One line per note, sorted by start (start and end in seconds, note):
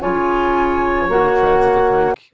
0.00 1.08 C#3
0.00 1.07 F4
0.00 2.14 C#5
0.00 1.08 G#5
1.08 2.14 A#3
1.08 2.14 F#4
1.08 2.14 F#5